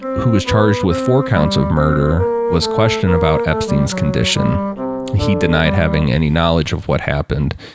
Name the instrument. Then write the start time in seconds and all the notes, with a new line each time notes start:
bassoon
0.00 C4
0.44 B3
0.88 C4
1.32 G3
1.74 C4
2.17 A#3
2.59 A3
3.05 A#3
3.48 A3
3.67 G3
3.90 F#3
4.34 G3
4.75 C3
5.16 D3
5.63 G3